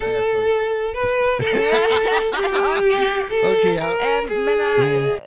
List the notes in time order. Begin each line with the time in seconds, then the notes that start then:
0.00 A4
0.94 B4
1.40 A4
2.36 G4
3.29 A4
3.80 A#4
4.28 G#4